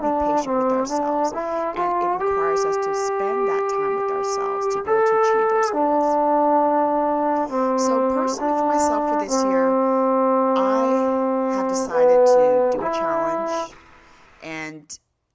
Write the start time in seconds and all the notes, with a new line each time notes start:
0.00 D4
0.44 C4
0.88 D4
1.34 E4
1.76 F4
2.19 G4
4.86 A4
5.73 D4
7.48 C4
8.39 D4
9.26 C4
11.89 B3
12.81 E4